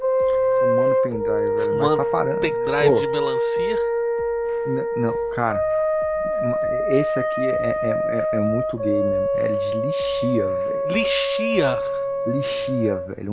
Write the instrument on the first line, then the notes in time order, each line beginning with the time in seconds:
horn
0.00 C5
1.11 A#4
5.46 D#5
8.76 C#5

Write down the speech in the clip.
Fumando pendrive, velho. Fumando Mas tá parando. pendrive Pô, de melancia. n- Não, cara. Esse aqui é, é, é, é muito gay mesmo. É de lixia, velho. Lixia. Lixia, velho.